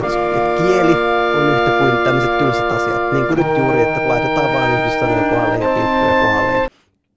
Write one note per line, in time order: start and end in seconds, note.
0.00 3.36 A#3
0.00 3.34 F4
0.00 3.33 D5
0.00 3.36 F5
3.36 4.49 D#3
3.36 6.68 D#4
3.36 5.59 A#4
3.36 5.58 G5
4.49 5.04 D#4
5.04 5.58 D4
5.58 6.68 C4
5.58 6.68 C5
5.58 6.68 A5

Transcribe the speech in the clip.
että, että kieli on yhtä kuin tämmöiset tylsät asiat. Niin kuin nyt juuri, että laitetaan vain yhdyssanoja kohdalleen ja pilkkuja kohdalleen.